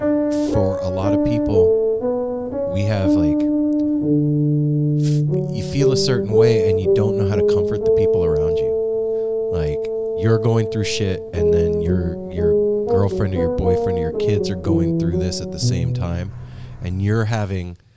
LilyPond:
\new Staff \with { instrumentName = "tuba" } { \time 4/4 \tempo 4 = 119 d'4 cis'4 d'4 a4 | b4 cis'4 d'2 | d2~ d8 fis4 g8~ | g8 a4 g4 gis4 a8~ |
a1~ | a2~ a8 gis4 fis8~ | fis8 gis4 ais8 fis8 b8 ais4 | gis8 fis8 e4 fis4 b,4 | }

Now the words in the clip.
for a lot of people, we have like, f- you feel a certain way and you don't know how to comfort the people around you. Like you're going through shit, and then your your girlfriend or your boyfriend or your kids are going through this at the same time, and you're having